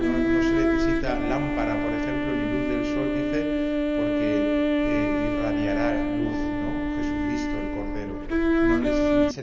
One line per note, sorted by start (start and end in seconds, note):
0.00 1.03 E4
1.04 8.28 D4
8.29 8.81 E4
8.82 9.31 D4